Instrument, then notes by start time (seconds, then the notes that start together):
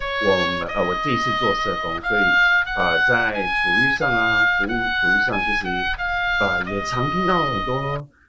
oboe
0.00 C#5
0.68 D#5
2.02 F5
2.65 F#5
3.34 G#5
4.00 F5
4.68 F#5
5.32 G#5
5.63 F#5
5.98 F5
6.65 D#5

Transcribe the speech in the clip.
我们呃我自己是做社工，所以呃在处遇上啊，服务处遇上，其实呃也常听到很多